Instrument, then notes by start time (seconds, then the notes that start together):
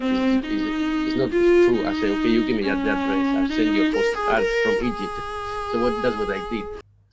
viola
0.00 C4
0.43 D#4
1.32 F4
1.73 D#4
2.63 C#4
3.49 D#4
3.93 A#4
4.14 G#4
4.37 A#4
4.81 G#4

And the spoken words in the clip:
Is is it's not true. I say okay you give me the address. I'll send you a postcard from egypt. So what that's what i did.